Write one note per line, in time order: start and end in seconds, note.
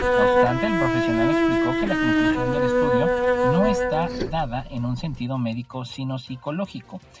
0.00 0.46 B3
0.46 1.86 E4
1.87 2.34 D#4
2.34 4.20 B3